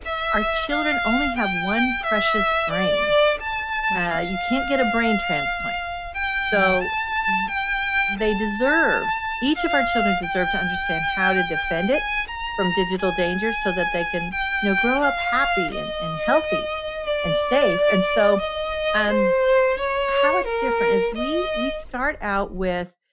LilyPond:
\new Staff \with { instrumentName = "violin" } { \time 4/4 \tempo 4 = 88 e''4 f''4 g''4 e''4 | d''4 a''4 f''2~ | f''4 g''4 a''4 g''4 | a''2 f''4 g''4~ |
g''4. gis''8 ais''4 gis''4~ | gis''4 g''4 f''4 dis''4~ | dis''4 d''2 dis''4 | c''4 cis''4 ais'4 dis''4 | }